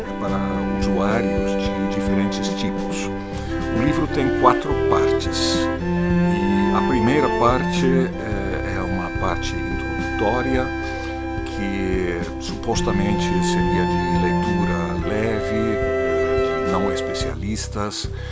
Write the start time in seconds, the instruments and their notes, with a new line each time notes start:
0.00 cello G3, viola D4, violin B4 G5
3.46 cello C4, viola E4, violin C5
4.06 cello D4, viola F4
4.63 cello E4, viola G4
5.21 cello C4, viola E4
5.79 cello F3, viola F4, violin A5
6.38 cello G3
6.94 cello A3
7.56 cello F3
8.10 cello C4, viola E4, violin G5
12.71 cello F3, viola F4, violin A5
15.01 cello C4, viola G4, violin E5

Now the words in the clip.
para usuários de diferentes tipos. O livro tem quatro partes. E a primeira parte é, é uma parte introdutória que supostamente seria de leitura leve, eh, de não especialistas,